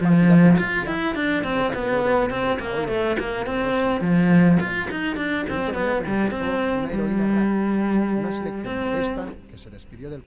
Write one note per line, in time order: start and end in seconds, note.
0.00 0.58 F3
0.58 0.86 F4
0.86 1.15 E4
1.15 1.43 D4
1.43 1.72 C4
1.74 2.29 B3
2.29 2.58 C4
2.59 2.88 A#3
2.88 3.17 A3
3.19 3.46 A#3
3.46 4.00 C4
4.00 4.58 F3
4.60 4.89 F4
4.90 5.16 D#4
5.16 5.45 D4
5.49 5.73 C4
5.73 6.02 B3
6.06 6.30 G3
6.30 6.88 C4
6.92 8.64 G3
8.64 9.22 C4